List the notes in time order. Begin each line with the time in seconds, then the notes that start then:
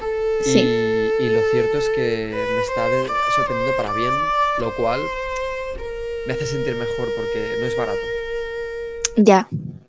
0.00 A4
2.32 B4
2.68 C5
3.08 D5
3.47 C5
3.87 D5
4.60 C5
5.78 A#4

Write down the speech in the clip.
Sí, Y, y lo cierto es que me está de- sorprendiendo para bien, lo cual me hace sentir mejor porque no es barato. ya,